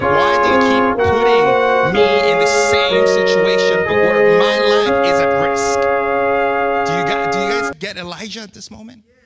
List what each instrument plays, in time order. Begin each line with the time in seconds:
0.00 tuba C#4, trombone F4, horn G#4, trumpet C#5
0.48 tuba C4
0.95 tuba A#3, trombone F#4, horn A#4, trumpet F#5
1.45 horn C5
1.93 tuba G#3, trombone G#4, horn C#5, trumpet F5
2.89 tuba F#3, trombone A#4, trumpet D#5
3.85 tuba G#3, trombone G#4, horn C5
4.84 tuba C#4, horn C#5, trumpet F5